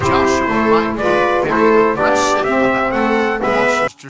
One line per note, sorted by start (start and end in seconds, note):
0.00 0.47 C4
0.00 0.99 E4
0.00 0.48 G4
0.00 0.97 C5
0.47 0.95 A3
0.47 0.98 A4
0.95 1.43 G#3
0.95 1.47 F4
0.95 1.48 B4
0.95 1.45 D5
1.47 1.95 A3
1.47 1.95 E4
1.47 1.96 A4
1.47 1.96 C5
1.95 2.44 B3
1.95 2.44 D4
1.95 2.93 G4
1.95 2.43 D5
2.43 2.92 C4
2.43 3.39 C4
2.43 2.91 E5
2.91 3.40 A3
2.91 3.43 A4
2.91 3.39 F#5
3.39 3.88 G#3
3.39 3.88 B3
3.39 3.88 B4
3.39 3.88 E5